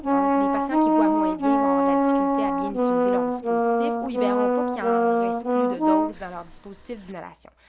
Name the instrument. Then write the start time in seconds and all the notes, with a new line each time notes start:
saxophone
0.00 C#4
0.68 D#4
1.36 C#4
2.71 B3
3.39 A#3
4.11 B3
4.78 A#3
5.42 B3
5.77 D#4